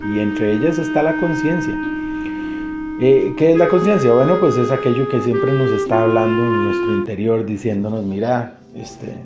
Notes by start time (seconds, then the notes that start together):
0.00 D#4
3.52 G#4
5.30 G4
5.88 F4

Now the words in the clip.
Y entre ellas está la conciencia. Eh, ¿Qué es la conciencia? Bueno, pues es aquello que siempre nos está hablando en nuestro interior, diciéndonos, mira, este,